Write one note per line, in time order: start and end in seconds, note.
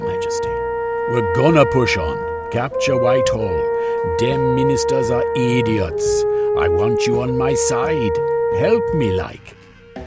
0.00 2.68 A#4
2.71 3.38 C5
3.39 5.89 A#4
5.89 7.23 G#4
7.25 9.26 A#4